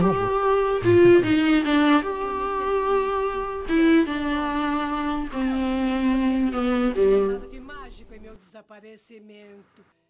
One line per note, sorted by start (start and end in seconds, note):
0.00 0.82 G4
0.84 1.22 F4
1.22 1.63 D#4
1.64 2.02 D4
2.02 3.65 G4
3.68 4.06 E4
4.06 5.28 D4
5.32 6.52 C4
6.52 6.93 B3
6.95 7.36 G3